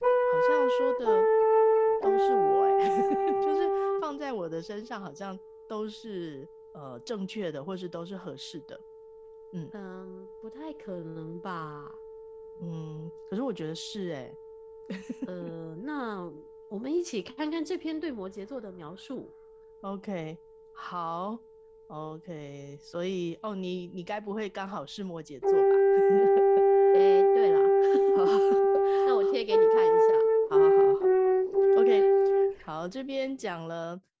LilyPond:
\new Staff \with { instrumentName = "horn" } { \time 4/4 \tempo 4 = 59 b'4 a'4 g'2 | a'1~ | a'1~ | a'1~ |
a'1~ | a'1~ | a'4 g'2.~ | g'4 a'4 g'8 fis'8 g'4 | }